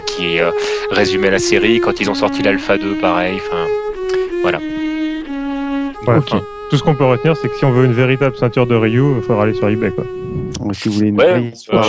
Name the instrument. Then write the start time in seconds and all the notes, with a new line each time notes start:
viola
0.00 G#4
0.97 F#4
1.31 F4
1.99 C#4
2.62 D#4
3.27 G#4
3.95 F#4
4.29 F4
4.56 D#4
5.26 C#4
5.93 G#4
8.59 F#4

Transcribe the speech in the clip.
qui euh, résumait la série. Quand ils ont sorti l'Alpha 2, pareil. Enfin, voilà. Ouais, Ok. Tout ce qu'on peut retenir, c'est que si on veut une véritable ceinture de Ryu, il faudra aller sur eBay. Quoi. Si vous voulez une Ouais, euh, histoire.